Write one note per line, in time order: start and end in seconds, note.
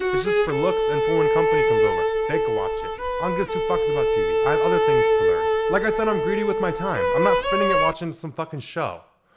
0.00 0.24 F#4
0.24 0.49 G#4
0.50 2.98 A4
2.98 3.47 B4
3.47 6.94 A4
6.95 7.43 B4
7.43 7.92 C#5